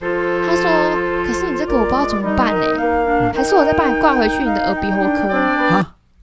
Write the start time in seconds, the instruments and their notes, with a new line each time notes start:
0.00 bassoon F3, clarinet F4, oboe A4, flute C5
1.67 bassoon A#3, oboe A#4, flute D5
1.95 bassoon G#3
2.20 bassoon G3, clarinet D#4, flute D#5
2.48 bassoon D#3
2.77 bassoon A#3, flute F5
3.04 clarinet D4
3.31 bassoon D#3, clarinet D#4, flute G5
4.44 bassoon D#4, flute F5
4.75 flute G5
5.00 bassoon D4
5.28 bassoon C4, clarinet D4, oboe D5
5.56 bassoon B3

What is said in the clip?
他说，可是你这个我不知道怎么办呢，还是我再帮你挂回去你的耳鼻喉科？哈，